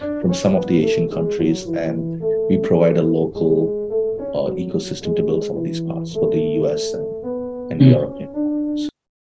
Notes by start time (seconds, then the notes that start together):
0.00 D4
0.29 C#4
0.54 B3
0.81 A3
1.10 G#3
1.40 F#3
1.65 E3
2.20 A3
3.34 G#3
3.89 A3
4.18 C#4
4.44 F#3
5.03 G#3
5.54 E3
6.13 A3
7.23 B3
7.79 C#4
8.34 D4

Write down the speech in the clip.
from some of the Asian countries, and we provide a local uh, ecosystem to build some of these parts for the US and and mm. European.